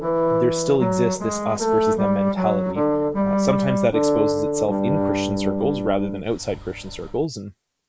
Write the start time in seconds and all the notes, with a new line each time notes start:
0.00 E3
0.78 F#3
1.19 G#3
1.58 A3
1.96 G3
2.35 F#3
2.73 D3
3.13 G3
3.90 D3
4.66 G2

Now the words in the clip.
there still exists this us versus them mentality uh, sometimes that exposes itself in christian circles rather than outside christian circles and